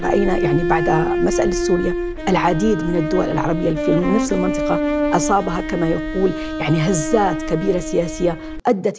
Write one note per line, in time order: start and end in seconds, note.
0.00 2.14 F4
2.17 3.75 D#4
3.75 4.01 D4
4.01 4.28 C4
4.29 5.36 D4
5.37 8.59 D#4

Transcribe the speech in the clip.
رأينا يعني بعد مسألة سوريا العديد من الدول العربية في نفس المنطقة أصابها كما يقول يعني هزات كبيرة سياسية أدت